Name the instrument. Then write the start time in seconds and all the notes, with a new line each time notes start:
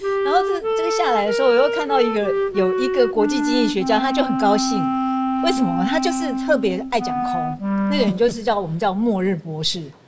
clarinet
0.00 G4
0.60 A4
1.24 A#4
1.86 A4
2.20 G4
2.51 F#4
3.13 D4
3.76 C4
6.96 B3
7.57 G3